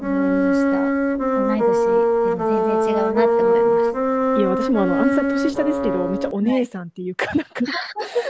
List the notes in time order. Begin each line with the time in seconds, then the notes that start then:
0.00 C#4
1.18 C4
1.58 A#3
2.37 A3
3.14 A#3
3.93 C4
4.72 C#4
5.53 C#3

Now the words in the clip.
思いました。同い年でも全然違うなって思います。いや私もあのアンズさん年下ですけどめっちゃお姉さんっていうか、なんか